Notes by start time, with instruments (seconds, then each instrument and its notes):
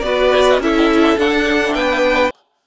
0.00 cello B3, viola F#4, violin B4 D5
0.58 cello C#4, viola E4, violin A4 E5
1.17 cello D4, viola D4, violin F#5
1.74 cello B3, violin B4 G5